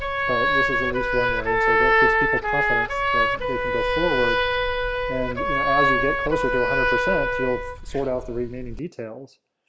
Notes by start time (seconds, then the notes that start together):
0.00 C#5
0.93 B4
1.44 A4
2.42 G#4
2.88 C#5
3.39 B4
5.35 C#5
6.30 B4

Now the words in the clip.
but this is at least one way. And so that gives people confidence that they can go forward. And you know, as you get closer to 100%, you'll sort out the remaining details.